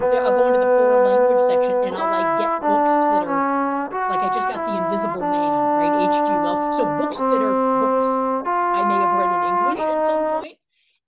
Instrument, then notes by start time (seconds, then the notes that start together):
trombone
0.00 B3
1.97 E4
2.61 D4
3.25 C#4
3.91 F#4
4.54 E4
5.18 D4
7.17 C4
8.45 F4
9.77 D#4